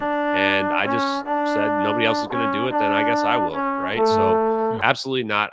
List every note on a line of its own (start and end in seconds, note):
0.00 0.83 D4
0.84 1.25 C#4
1.25 2.29 D4
2.31 2.70 C#4
2.70 3.52 D4
3.52 3.94 C#4
3.96 4.79 A3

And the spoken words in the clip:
And I just said, nobody else is going to do it. Then I guess I will. Right. So, Yeah. absolutely not.